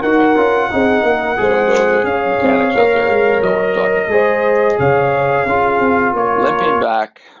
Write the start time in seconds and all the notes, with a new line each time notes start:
0.00 D#4 F#4 A#4 F#5
0.35 C#4 F4
0.71 C4 D#4 G#4
1.02 A#3 A#4
1.36 G#3 G#4 C5
2.03 C#4 C#5 F5
2.41 C4
2.75 A#3 A#4
3.08 G#3
3.41 F#3 D#5
4.07 G#3 G#4 C5
4.78 C#3 C#5 F5
5.45 C#4 F4 G#4
5.79 C4
6.13 A#3 A#4 C#5